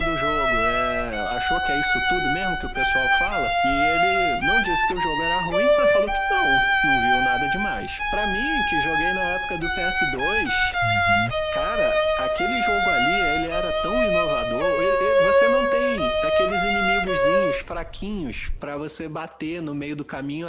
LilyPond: \new Staff \with { instrumentName = "violin" } { \time 4/4 \tempo 4 = 109 e''2 fis''2~ | fis''4 g''4 f''2 | g''8 a''8 ais''4 d''4 g''4~ | g''2~ g''8 gis''4.~ |
gis''4. fis''4 gis''8 fis''8 f''8~ | f''8 dis''2 f''4.~ | f''8 dis''2 cis''4.~ | cis''4 dis''4 f''4 cis''4 | }